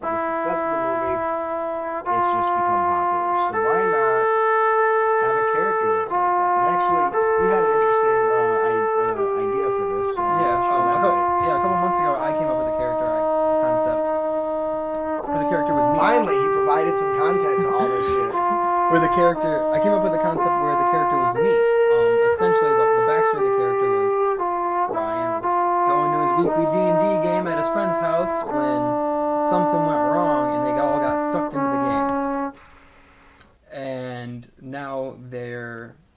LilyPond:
\new Staff \with { instrumentName = "trombone" } { \time 4/4 \tempo 4 = 59 e'2 f'4. a'8~ | a'2 f'4 a'4~ | a'4 g'4 f'2 | dis'2. d'4 |
g'2 f'4 dis'4 | f'4 ais'4 a'4 g'4 | f'8 e'8 f'4 dis'4 e'4 | d'2. cis'4 | }